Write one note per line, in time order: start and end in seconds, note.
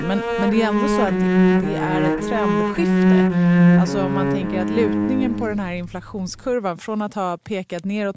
0.00 0.52 A#3
0.52 1.08 G#3
1.09 1.62 F#3
1.62 2.18 D#3
2.18 2.74 G#3
2.77 3.30 F#3
3.30 3.86 F3
3.86 4.40 C#3
4.40 5.52 G#2